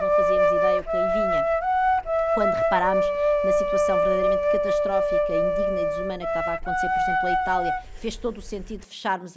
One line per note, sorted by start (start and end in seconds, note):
0.00 0.80 D5
0.86 1.60 E5
1.60 2.00 F#5
2.05 2.82 E5
2.82 6.20 D5
6.20 6.60 E5
6.64 7.84 F#5